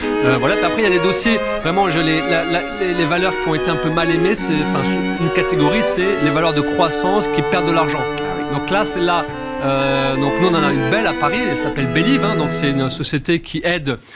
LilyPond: <<
  \new Staff \with { instrumentName = "violin" } { \time 4/4 \tempo 4 = 148 gis'4 dis''4 cis''4 dis''4 | f''2.~ f''8. fis''16~ | fis''8. gis''2 fis''4~ fis''16~ | fis''4.~ fis''16 d''4 e''4 fis''16~ |
fis''1~ | fis''1 | gis''4 a''4 b''8 g''8 fis''4~ | fis''4 e''2. | }
  \new Staff \with { instrumentName = "violin" } { \time 4/4 dis'4 gis'4 ais'4 c''4 | cis''2.~ cis''16 b'8 ais'16~ | ais'8. dis''4 cis''8 gis'8 ais'4~ ais'16~ | ais'8. cis''4 b'4 a'4~ a'16~ |
a'1~ | a'1 | b'4 c''4 b'2~ | b'8 a'8 gis'2. | }
  \new Staff \with { instrumentName = "viola" } { \time 4/4 b8 cis'8 dis'4 f'8 fis'8 gis'4~ | gis'2.~ gis'8. fis'16~ | fis'4.~ fis'16 f'4 cis'4~ cis'16~ | cis'8. fis'4. g'8 fis'8 e'8 d'16~ |
d'1~ | d'1~ | d'4 e'2. | dis'4 b2. | }
  \new Staff \with { instrumentName = "cello" } { \time 4/4 gis8 ais8 b4 ais4 gis4 | cis'2~ cis'8. d'4 dis'16~ | dis'16 ais8 b4 cis'4 fis4~ fis16~ | fis8. ais4 b4 cis'4 d'16~ |
d'4.~ d'16 d2~ d16~ | d2 d'4 c'4 | b4 a4 g8 a8 b4~ | b4 e2. | }
>>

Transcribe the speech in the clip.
Euh, voilà. Puis après, il y a des dossiers, vraiment, je, les, la- la- les, les valeurs qui ont été un peu mal aimées, c'est, enfin, une catégorie, c'est les valeurs de croissance qui perdent de l'argent. Ah oui. Donc là, c'est là. Euh, donc nous, on en a une belle à Paris. Elle s'appelle Believe. hein. donc c'est une société qui aide